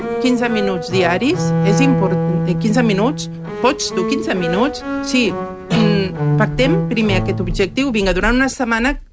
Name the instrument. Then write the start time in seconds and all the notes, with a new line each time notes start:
double bass
0.00 A#3
0.46 B3
0.91 B2
1.33 E3
3.47 G#3
3.91 A3
4.39 B3
4.80 C#4
5.28 F#3
5.72 E3
6.16 D3
6.60 E3
7.06 A2